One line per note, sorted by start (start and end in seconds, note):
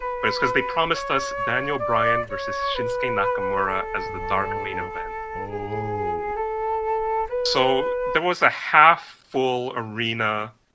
0.00 0.91 B4
0.92 1.79 C#5
1.79 2.24 D5
2.29 2.74 C#5
2.74 3.65 B4
3.65 5.47 A4
5.48 6.36 G#4
6.36 7.27 A4
7.29 8.17 B4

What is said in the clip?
but it's because they promised us Daniel Bryan versus Shinsuke Nakamura as the dark main Oh. event. Oh. So there was a half full arena